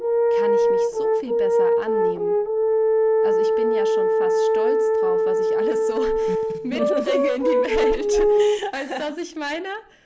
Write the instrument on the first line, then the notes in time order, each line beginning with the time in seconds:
horn
0.00 A#4
0.93 A4
1.27 A#4
1.85 A4
2.16 G#4
2.45 A4
6.77 D5
7.05 C#5
7.40 B4
7.67 A4
7.97 G#4